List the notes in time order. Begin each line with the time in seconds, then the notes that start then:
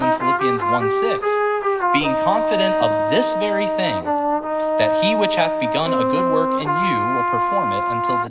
0.00 D#4
0.20 F4
0.39 G4
0.60 F4
0.80 G4
1.21 G#4
1.61 G4
1.80 F4
2.03 D#4
4.04 D4
4.42 D#4
5.84 C4
6.66 F4